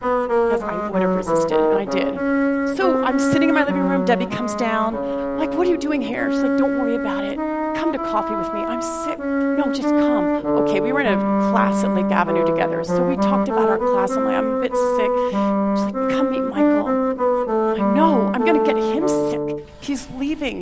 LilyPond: \new Staff \with { instrumentName = "bassoon" } { \time 4/4 \tempo 4 = 98 b8 ais8 gis8 fis8 e8 dis8 cis8 cis'8~ | cis'8 c'8 cis'4 fis4 gis4 | cis2 cis'2 | dis'4 e'2 cis'4 |
d'4 d4 g2 | e4 f8 g8 a8 b8 c'4 | b4 g4 c'4 d'8 c'8 | b8 a8 g4 a4 d4 | }